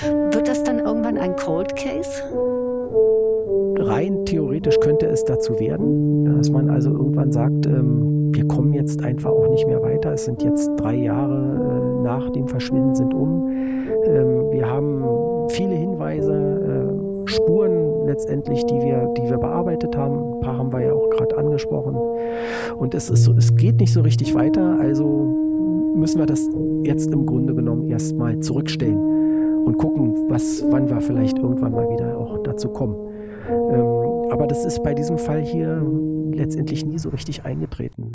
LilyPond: \new Staff \with { instrumentName = "tuba" } { \time 4/4 \tempo 4 = 52 d'4 cis'4 b8 a8 g4 | a4 d2. | a4 d'4 b4 c'4 | a4 ais4 g4 a4 |
ais2 a4 ais4 | ais,4 dis'2 dis4~ | dis4 dis'4. d'8 c'8 ais8 | gis4 ais2 dis4 | }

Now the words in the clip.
Wird das dann irgendwann ein Cold Case? Rein theoretisch könnte es dazu werden, dass man also irgendwann sagt, ähm, wir kommen jetzt einfach auch nicht mehr weiter. Es sind jetzt drei Jahre äh, nach dem Verschwinden sind um. Ähm, wir haben viele Hinweise, äh, Spuren letztendlich, die wir, die wir bearbeitet haben. Ein paar haben wir ja auch gerade angesprochen. Und es ist so, es geht nicht so richtig weiter. Also müssen wir das jetzt im Grunde genommen erstmal zurückstellen und gucken, was, wann wir vielleicht irgendwann mal wieder auch dazu kommen. Ähm, aber das ist bei diesem Fall hier letztendlich nie so richtig eingetreten.